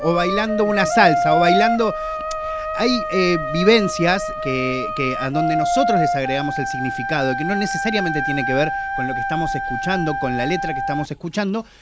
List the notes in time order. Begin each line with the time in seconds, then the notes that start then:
0.00 D5
0.45 D#5
0.89 F5
1.76 D#5
5.31 F5
6.22 G5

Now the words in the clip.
¿O bailando una salsa? ¿O bailando...? Hay eh, vivencias que, que a donde nosotros les agregamos el significado, que no necesariamente tiene que ver con lo que estamos escuchando, con la letra que estamos escuchando,